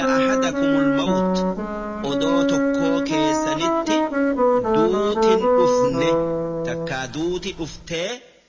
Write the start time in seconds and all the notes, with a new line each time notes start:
0.00 C4
0.51 C#4
1.05 F#3
1.55 G#3
2.06 C#4
3.08 D#4
3.59 E4
3.85 D#4
4.10 C#4
4.35 B3
4.62 A3
4.91 G#3
5.13 A3
5.39 B3
5.90 E3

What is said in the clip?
أحدكم الموت أدوتكو كيسنتي. دوت أفنه تكا دوت أفتي